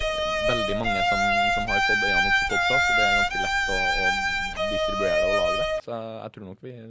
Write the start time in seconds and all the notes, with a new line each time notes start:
0.00 D#5
0.84 F5
1.66 G5
2.49 F5
3.30 G5
4.56 D#5